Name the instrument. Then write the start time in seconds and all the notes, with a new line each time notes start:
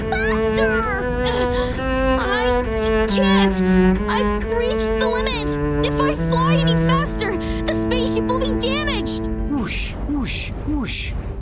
cello
0.00 A3
0.83 B3
1.77 C4
2.21 B3
2.64 A3
3.08 G3
3.51 F#3
3.97 G#3
4.42 A3
5.31 D3
6.16 E3
7.04 A2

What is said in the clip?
Faster! I can't! I've reached the limit! If I fly any faster, the spaceship will be damaged! Whoosh, whoosh, whoosh.